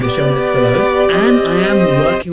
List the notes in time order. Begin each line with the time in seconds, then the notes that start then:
0.00 B3 G4 D5
1.09 C4 D#5
1.68 C5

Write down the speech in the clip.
the show notes below. And I am working